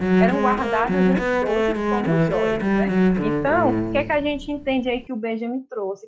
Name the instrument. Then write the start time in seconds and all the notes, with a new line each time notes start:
cello
0.00 F#3
0.29 G#3
0.58 A#3
0.88 F#3
1.18 B3
1.46 A3
1.75 G#3
2.06 E3
2.31 A3
2.61 G3
2.88 F#3
3.18 D3
3.49 A2